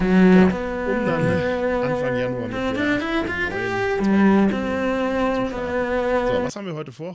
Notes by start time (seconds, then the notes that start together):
0.00 F#3
0.50 B3
2.51 C4
2.75 D4
3.00 E4
3.27 F4
3.51 G4
3.99 G3
4.51 C4
5.51 B3